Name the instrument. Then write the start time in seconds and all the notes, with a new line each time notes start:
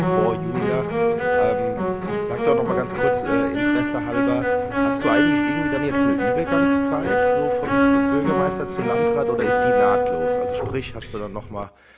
double bass
0.00 F#3
0.61 G#3
0.90 A#3
1.19 B3
1.77 F#3
2.07 G#3
2.37 A#3
2.66 F#3
2.96 B3
3.25 C#4
3.54 D4
4.11 C#4
4.41 B3
4.71 C#4
5.01 D4
5.90 C#4
6.18 B3
6.45 C#4
7.05 B3
7.67 C#4
8.24 F#3
8.82 A#3
9.42 B3